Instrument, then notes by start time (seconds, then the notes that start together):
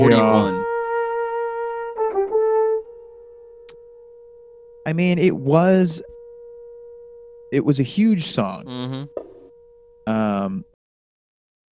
horn
0.00 A#4
1.97 A4
2.13 G4
2.31 A4
2.84 A#4